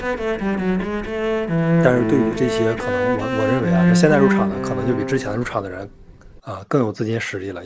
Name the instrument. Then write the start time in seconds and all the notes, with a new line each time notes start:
cello
0.00 B3
0.17 A3
0.40 G3
0.58 F#3
0.82 G#3
1.05 A3
1.48 E3
1.91 A2
2.34 A3
2.79 B3
3.19 C4
3.63 F3
4.08 G3
4.50 C3